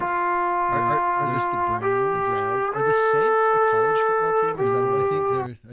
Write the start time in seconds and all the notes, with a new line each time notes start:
0.00 F4
1.81 G4
2.73 A4
4.57 G4